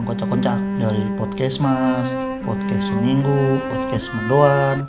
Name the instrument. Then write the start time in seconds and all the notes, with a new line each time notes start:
cello
0.00 G3
1.62 C4
2.40 G3
3.21 C4
4.00 F4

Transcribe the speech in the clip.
kocak-kocak. Dari podcast mas podcast seminggu, podcast mendoan,